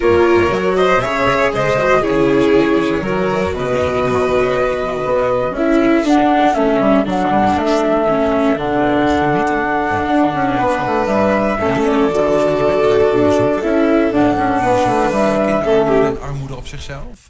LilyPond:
<<
  \new Staff \with { instrumentName = "flute" } { \time 4/4 \tempo 4 = 119 cis''4. dis''8 e''4 dis''4 | cis''2. dis''4~ | dis''2. e''4 | fis''4 e''4 fis''4 e''4~ |
e''4 fis''2.~ | fis''2 e''4. d''8~ | d''2. e''4 | fis''2 e''2 | }
  \new Staff \with { instrumentName = "violin" } { \time 4/4 ais'4. c''8 cis''4 c''4 | gis'2 ais'4 b'4~ | b'2. a'4~ | a'1~ |
a'1~ | a'4 b'2 a'4~ | a'1~ | a'4 b'2 a'8 g'8 | }
  \new Staff \with { instrumentName = "viola" } { \time 4/4 f'4 fis'4 gis'4. fis'8 | e'2 fis'2~ | fis'2. e'4 | d'4 cis'4 d'2 |
cis'4 d'2.~ | d'2. cis'4 | fis'2. e'4 | d'2. cis'4 | }
  \new Staff \with { instrumentName = "bassoon" } { \time 4/4 ais4 fis4 cis4 gis4 | cis2 fis4 b,4~ | b,2 b4 cis'4 | d'4 a8 g8 fis8 g8 a4~ |
a4 d2. | d'8 cis'8 b8 a8 g4 a4 | d2 d'4 cis'4 | d'8 cis'8 b8 a8 g4 a4 | }
>>